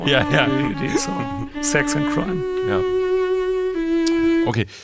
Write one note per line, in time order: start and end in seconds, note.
0.02 0.73 D4
0.73 1.48 C#4
1.54 2.25 D4
2.25 3.74 F#4
3.74 4.49 E4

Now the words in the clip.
Und ja, ja. Die, die ist so. Sex and Crime. Ja. Okay,